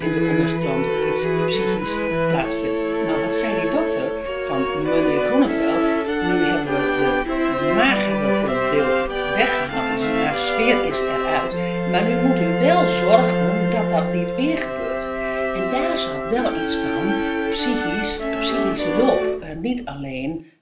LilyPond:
<<
  \new Staff \with { instrumentName = "violin" } { \time 4/4 \tempo 4 = 99 b'1 | cis''1 | d''4 e''4 fis''4 g''4 | e''4 d''4 e''8 f''8 g''4 |
a''8 f''4. e''4 f''4~ | f''1 | e''2. g''4~ | g''4 fis''4 e''4 d''4 | }
  \new Staff \with { instrumentName = "violin" } { \time 4/4 gis'4 a'4 gis'8 a'8 b'4 | a'2. cis''4 | b'4 a'2 g'4 | c''4 b'4 c''4 d''8 e''8 |
f''8 e''8 d''4 c''2~ | c''1~ | c''2. a'4~ | a'2~ a'8 g'8 fis'4 | }
  \new Staff \with { instrumentName = "viola" } { \time 4/4 e'4 fis'2 e'4~ | e'2. fis'4~ | fis'4 e'4 d'2 | e'8 f'8 g'2. |
c'4 g'2 a'4~ | a'1 | g'2. e'4~ | e'4 d'4 cis'4 d'8 fis'8 | }
  \new Staff \with { instrumentName = "cello" } { \time 4/4 e4. dis8 e8 fis8 gis8 e8 | a2. ais4 | b4 cis'4 d'4 b4 | c'4 g4 c'4 b4 |
a4 b4 c'4 f4~ | f1 | c'2. cis'4~ | cis'4 d'4 a4 b8 a8 | }
>>